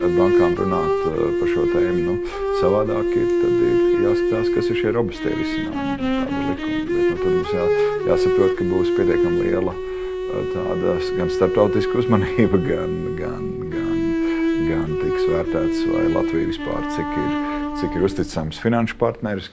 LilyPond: \new Staff \with { instrumentName = "viola" } { \time 4/4 \tempo 4 = 105 f'4 g'4 f'2 | g'4 f'2.~ | f'4 dis'4 cis'8 c'8 cis'8 dis'8 | f'8 fis'8 gis'4 fis'4 f'4~ |
f'4 fis'2.~ | fis'1 | e'2 fis'4 e'4~ | e'4 d'2. | }